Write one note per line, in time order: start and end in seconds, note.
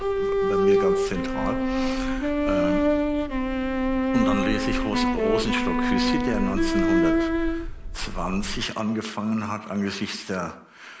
0.00 1.09 G4
1.13 2.21 C4
2.21 3.29 D4
3.29 4.92 C4
4.92 5.17 B3
5.17 5.44 A3
5.46 6.56 B3
6.56 7.65 E4